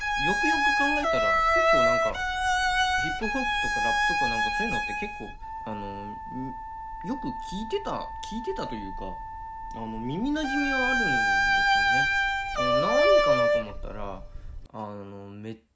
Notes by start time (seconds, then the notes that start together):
0.00 G#5
1.03 E5
2.14 F#5
3.22 G#5
5.36 A5
10.43 G5
12.55 D5